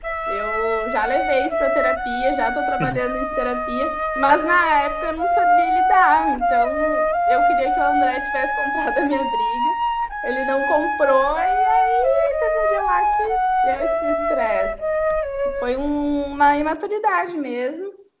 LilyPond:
\new Staff \with { instrumentName = "flute" } { \time 4/4 \tempo 4 = 122 e''2 fis''4 e''4 | fis''2 dis''2~ | dis''2~ dis''8 f''4 fis''8~ | fis''8 gis''8 f''8 dis''4 f''4 fis''8~ |
fis''8 gis''2 ais''4.~ | ais''8 gis''2~ gis''8 fis''4~ | fis''8 e''8 dis''4 gis''4 fis''4 | e''2 dis''4 cis''4 | }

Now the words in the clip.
Eu já levei isso para terapia, já estou trabalhando em terapia, mas na época eu não sabia lidar. Então eu queria que o André tivesse comprado a minha briga. Ele não comprou, e aí teve um dia lá que deu esse estresse. Foi um, uma imaturidade mesmo.